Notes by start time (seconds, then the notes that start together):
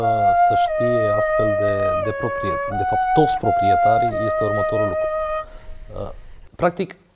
0.00 F5
0.67 D#5
2.03 C#5
2.71 F#5
3.42 F5
4.10 D#5